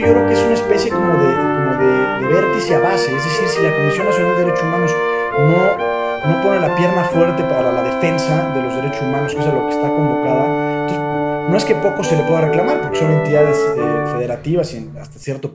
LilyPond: <<
  \new Staff \with { instrumentName = "trumpet" } { \time 4/4 \tempo 4 = 135 g'2 a'2 | ais'4 c''4 d''2 | dis''4 c''4 d''2 | f''4 g''2 a''4 |
g''1~ | g''4 fis''2.~ | fis''2. g''4 | fis''4 e''2 d''4 | }
  \new Staff \with { instrumentName = "horn" } { \time 4/4 d'4. e'8 f'4 fis'4 | g'4 f'2 ais'4~ | ais'4 c''4. ais'4. | c''4 d''4 c''2~ |
c''1 | a'1~ | a'2. b'4 | fis'4 b'4 a'2 | }
  \new Staff \with { instrumentName = "trombone" } { \time 4/4 ais2 c'4 d'4~ | d'4 c'4 ais4 f'4 | g'4 f'2.~ | f'2 e'4 f'4 |
e'1~ | e'4 d'2.~ | d'1~ | d'2 cis'4 fis'4 | }
  \new Staff \with { instrumentName = "tuba" } { \time 4/4 g,4 g4 f4 d4 | g4 a4 ais4. a8 | g4 a4 ais2 | a4 ais4 c'4 f4 |
c'1 | cis'4 d'2 d4~ | d4 d'4 cis'4 b4 | a4 g4 a4 d4 | }
>>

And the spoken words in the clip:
yo creo que es una especie como de vértice a base, es decir, si la Comisión Nacional de Derechos Humanos no no pone la pierna fuerte para la defensa de los derechos humanos, que es a lo que está convocada. Entonces, no es que poco se le pueda reclamar, porque son entidades eh, federativas y hasta cierto